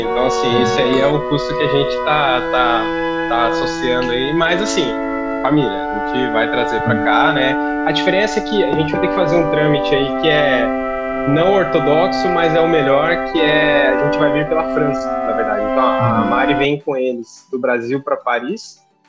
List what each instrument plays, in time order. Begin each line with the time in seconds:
0.00 bassoon A#3, clarinet F#4, oboe C#5, flute F#5
0.84 flute E5
1.11 bassoon B3, oboe B4, flute D#5
2.22 bassoon E3, clarinet E4, flute G#5
4.41 bassoon C#4, oboe A4, flute E5
5.55 clarinet D4, bassoon D4, flute F#5
8.89 bassoon B3, oboe G4, flute D5
9.99 clarinet C4, bassoon C4, flute E5
11.12 bassoon C3
12.23 bassoon C4
13.31 bassoon B3, clarinet D4, flute D5
14.45 clarinet C4, bassoon C4, flute E5
15.01 clarinet B3
15.56 clarinet C4, oboe C5
16.11 clarinet D4, oboe B4, flute F5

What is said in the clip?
Então, assim, esse aí é o custo que a gente tá, tá, tá associando aí, mas assim, família. A gente vai trazer para cá, né? A diferença é que a gente vai ter que fazer um trâmite aí que é não ortodoxo, mas é o melhor, que é a gente vai vir pela França, na verdade. Então a uhum. Mari vem com eles do Brasil para Paris.